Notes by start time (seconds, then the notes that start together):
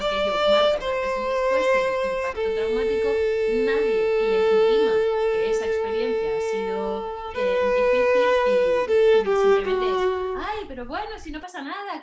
0.00 D5
0.80 C5
2.35 A4
7.34 B4
8.87 A4
9.25 G4
9.65 F#4